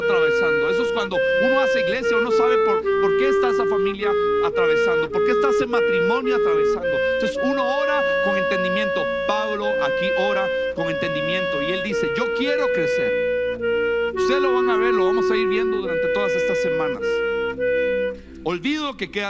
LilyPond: \new Staff \with { instrumentName = "clarinet" } { \time 4/4 \tempo 4 = 106 ais'2 c''4. ais'8 | a'4 g'2 gis'4 | ais'4 gis'4 ais'4 gis'4 | c''4 cis''2.~ |
cis''4 c''2 cis''4~ | cis''4 ais'4 b'2 | ais'4 fis'2. | b'2 ais'4 b'4 | }